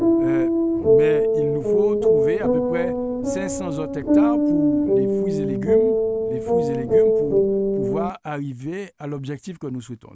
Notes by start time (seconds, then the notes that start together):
0.00 E4
0.83 A3
1.63 G#3
2.01 A3
2.43 B3
3.22 C#4
4.06 D4
4.86 G3
5.65 A3
6.46 A#3
6.89 A3
7.30 G3